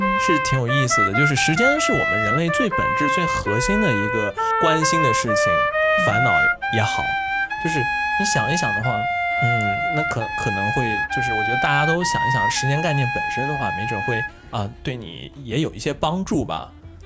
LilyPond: \new Staff \with { instrumentName = "trumpet" } { \time 4/4 \tempo 4 = 134 c''4. d''8 e''8 f''8 g''8 f''8 | e''4. d''8 c''4.~ c''16 b'16~ | b'4.~ b'16 a'4 c''4 d''16~ | d''8. dis''4 f''4 g''4~ g''16~ |
g''8. gis''2. f''16~ | f''2~ f''8. gis''4~ gis''16~ | gis''8. g''2 ais''4~ ais''16 | gis''1 | }